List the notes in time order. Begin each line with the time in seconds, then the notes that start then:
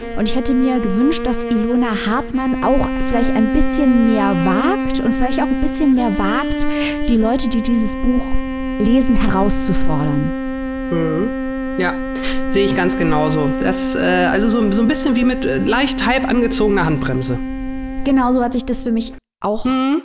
0.00 A#3
2.34 C4
5.97 D4
7.18 C4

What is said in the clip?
Und ich hätte mir gewünscht, dass Ilona Hartmann auch vielleicht ein bisschen mehr wagt und vielleicht auch ein bisschen mehr wagt, die Leute, die dieses Buch lesen, herauszufordern. Mhm. Ja, sehe ich ganz genauso. Das, äh, also so, so ein bisschen wie mit äh, leicht halb angezogener Handbremse. Genau so hat sich das für mich auch mhm.